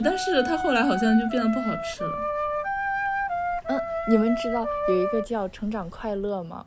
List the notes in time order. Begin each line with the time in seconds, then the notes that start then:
0.00 F#5
1.29 E5
1.98 D5
2.64 G5
3.28 F5
3.64 E5
4.62 D5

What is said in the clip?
但是它后来好像就变得不好吃了。嗯，你们知道有一个叫成长快乐吗？